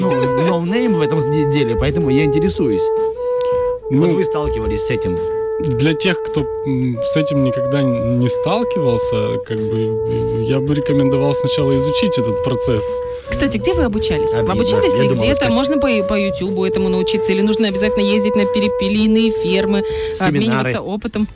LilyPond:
\new Staff \with { instrumentName = "horn" } { \time 4/4 \tempo 4 = 95 b'4 a'2 gis'4 | a'4 b'4 a'2~ | a'2. cis''4~ | cis''4 b'2 a'4~ |
a'4 b'2.~ | b'4 cis''8 b'8 a'4 b'4 | cis''2 a'2 | b'2 a'2 | }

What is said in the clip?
ну, no name в этом деле, поэтому я интересуюсь. Ну, вот вы сталкивались с этим. Для тех, кто с этим никогда не сталкивался, как бы я бы рекомендовал сначала изучить этот процесс. Кстати, где вы обучались? Обидно. Обучались Я ли где-то? Можно по, по Ютубу этому научиться? Или нужно обязательно ездить на перепелиные фермы, Семинары. обмениваться опытом?